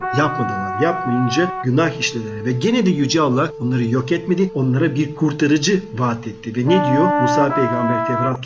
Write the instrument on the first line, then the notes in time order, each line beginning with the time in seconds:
trombone
0.00 F#4
1.67 A4
6.66 D4
7.48 E4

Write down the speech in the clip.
yapmadılar. Yapmayınca günah işlediler ve gene de Yüce Allah onları yok etmedi. Onlara bir kurtarıcı vaat etti. Ve ne diyor? Musa peygamber Tevrat